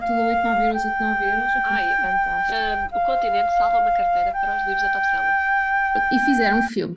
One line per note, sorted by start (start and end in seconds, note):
0.00 0.72 F5
0.73 2.89 G5
2.91 4.33 F5
4.33 6.68 G5